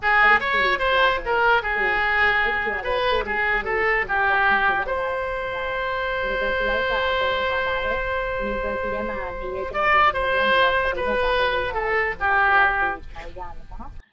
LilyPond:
\new Staff \with { instrumentName = "oboe" } { \time 4/4 \tempo 4 = 148 gis'4 cis''4 c''4 ais'4 | gis'2. b'4 | gis'4 a'4 g'2 | c''1~ |
c''1~ | c''1 | d''4 c''2 b'4~ | b'4 a'4 g'2 | }